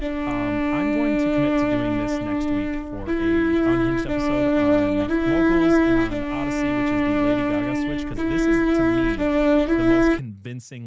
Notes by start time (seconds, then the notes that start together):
0.00 D4
3.06 E4
4.07 D4
5.09 E4
6.10 D4
8.17 E4
9.18 D4
9.67 E4